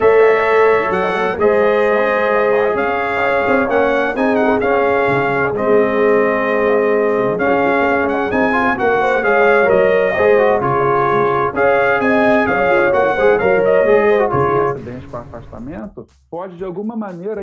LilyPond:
<<
  \new Staff \with { instrumentName = "trumpet" } { \time 4/4 \tempo 4 = 130 e''2 fis''4 dis''4~ | dis''2 f''2 | fis''4 gis''8 fis''8 f''2 | dis''1 |
f''4. fis''8 gis''4 fis''4 | f''4 dis''2 cis''4~ | cis''4 f''4 gis''4 f''4 | fis''4 f''8 dis''4. cis''4 | }
  \new Staff \with { instrumentName = "horn" } { \time 4/4 cis''2. c''4~ | c''2 cis''2~ | cis''4 gis'2.~ | gis'1~ |
gis'2. ais'8 c''8 | cis''2 c''4 gis'4~ | gis'4 cis''4 dis''4 cis''4~ | cis''8 c''8 cis''4. c''8 gis'4 | }
  \new Staff \with { instrumentName = "trombone" } { \time 4/4 a'2. gis'4~ | gis'1 | cis'4 dis'4 cis'2 | c'1 |
cis'2 dis'8 f'8 fis'4 | gis'4 ais'4 gis'8 fis'8 f'4~ | f'4 gis'2. | fis'8 gis'8 ais'4 gis'8. fis'16 f'4 | }
  \new Staff \with { instrumentName = "tuba" } { \time 4/4 a2 fis4 gis4~ | gis2 cis'4. c'8 | ais4 c'4 cis'4 cis4 | gis1 |
cis'2 c'4 ais4 | gis4 fis4 gis4 cis4~ | cis4 cis'4 c'4 cis'8 f'8 | ais8 gis8 fis4 gis4 cis4 | }
>>